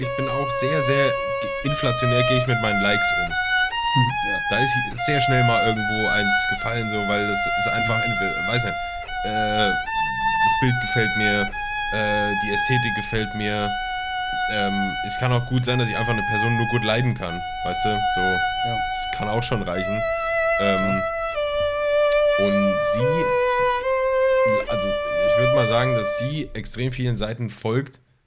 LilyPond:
\new Staff \with { instrumentName = "violin" } { \time 4/4 \tempo 4 = 73 cis''2 dis''4 f''4 | fis''8 ais''8 gis''4 f''4 fis''4 | f''2. fis''4 | a''4 fis''4 gis''2 |
fis''2. gis''4~ | gis''4 fis''2. | e''2 d''2 | b'4 c''4 d''2 | }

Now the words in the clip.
Ich bin auch sehr, sehr inflationär, gehe ich mit meinen Likes um. Ja. Da ist sehr schnell mal irgendwo eins gefallen, so, weil das ist einfach, entweder, weiß nicht, äh, das Bild gefällt mir, äh, die Ästhetik gefällt mir. Ähm, es kann auch gut sein, dass ich einfach eine Person nur gut leiden kann, weißt du? So, Ja. es kann auch schon reichen. Ähm, und sie, also ich würde mal sagen, dass sie extrem vielen Seiten folgt,